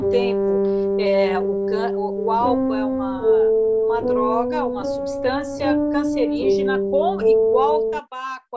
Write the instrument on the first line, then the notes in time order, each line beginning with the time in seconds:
tuba
0.00 G3
2.42 C4
3.20 A3
4.01 B3
4.80 C#4
5.60 D4
6.41 G3
7.19 A3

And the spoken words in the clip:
o tempo. É, o, o, álcool é uma, uma droga, uma substância cancerígena com igual tabaco,